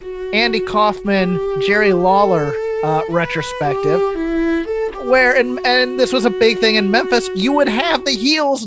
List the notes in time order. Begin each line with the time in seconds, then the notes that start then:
0.01 F#4
1.05 G4
2.08 A4
3.11 B4
3.63 G4
4.14 E4
4.65 A4
4.94 G4
5.16 F#4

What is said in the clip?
andy kaufman jerry lawler uh retrospective where and and this was a big thing in memphis you would have the heels